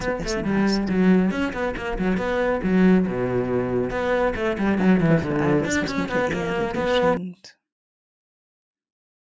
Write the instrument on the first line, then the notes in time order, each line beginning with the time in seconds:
cello
0.00 B3
0.24 A3
0.44 G3
0.89 F#3
1.31 C#4
1.53 B3
1.76 A#3
1.98 F#3
2.17 B3
2.63 F#3
3.07 B2
3.90 B3
4.35 A3
4.58 G3
4.78 F#3
5.00 E3
5.22 D3
5.64 D4
5.87 C#4
6.08 B3
6.33 A#3
6.75 B3